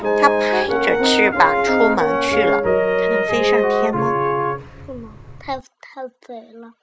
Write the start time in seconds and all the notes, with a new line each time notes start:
0.00 G#3 D#4 C5 G#5
0.66 A#3 C#4 A#4 F#5
0.98 C4 D#4
1.32 C#4 F4 G#4 F5
1.66 C4 D#4
1.97 A#3 C#4 C#5 F#5
2.30 G#3 F5
2.63 F#3 A#4 D#5
3.28 G#3 G#4 C5
3.62 F#4
3.92 C#3 F4 G#4 C#5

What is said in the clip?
他拍着翅膀出门去了。他能飞上天吗？不能，太太肥了。